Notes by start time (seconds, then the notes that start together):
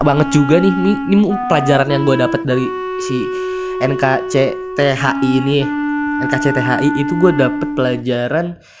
0.01 C#4
1.26 B3
1.85 E4
2.46 F#4
4.95 C#4
5.57 D4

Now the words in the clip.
banget juga nih. Ini, ini pelajaran yang gue dapat dari si NKCTHI ini NKCTHI itu gue dapet pelajaran